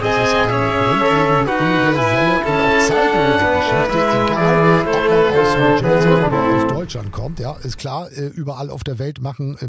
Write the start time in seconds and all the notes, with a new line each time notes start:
0.00 C4 G#4 D#5 G#5
0.48 C#4 C#5 E5
0.99 A4
1.45 D#4 F#4 B4 F#5
1.94 E4 G#5
2.43 C#4 A4 A5
2.90 D4 F#5
3.16 C#4
3.40 B3 B4
3.65 A3
3.88 G#3 E4 E5
4.35 E3 G#4 D5
4.84 A3 A4 C5
5.10 B4
5.33 D3 F4 C5
5.59 D4
5.81 E3 B3 G#4 B4
6.07 C4
6.21 D4
6.30 A2 C4 E4 A4